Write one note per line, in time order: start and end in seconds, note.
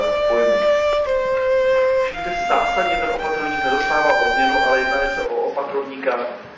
0.00 1.05 D5
1.06 2.11 C5
2.13 3.18 F5
3.18 5.26 G5